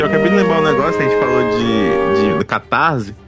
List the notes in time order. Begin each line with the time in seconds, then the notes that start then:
0.00 G3 A#3 A#4 D#5
0.41 C#5
0.80 G#3 D#4 G#4 C5
1.62 A#3 C#4 G4 C#5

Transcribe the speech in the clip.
Eu acabei de lembrar um negócio, a gente falou de, de, de Catarse.